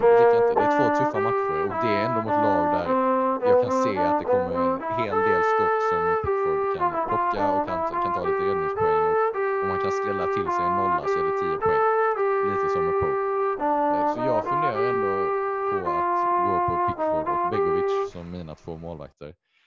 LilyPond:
\new Staff \with { instrumentName = "trombone" } { \time 4/4 \tempo 4 = 106 ais4 d'4 g'4 e'4 | d'4 c'4 b8 c'8 d'8 b8 | c'8 e'8 a'2 g'4 | f'16 e'16 f'8 d'8 e'8 f'8 g'4 a'8~ |
a'8 g'2 f'4 g'8~ | g'8 a'4 g'2~ g'8 | d'4 dis'8 f'8 g'2 | f'2 dis'8 f'8 g'4 | }